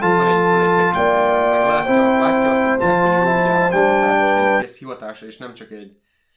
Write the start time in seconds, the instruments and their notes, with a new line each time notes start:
0.00 tuba F3, trombone F4, horn A4, trumpet A5
0.94 tuba A#3, horn D5, trumpet G5
1.83 tuba C4, trombone E4, horn C5
2.79 tuba F3, trombone F4, trumpet A5
3.25 trombone E4
3.71 tuba G3, trombone D4, trumpet G5
4.18 horn B4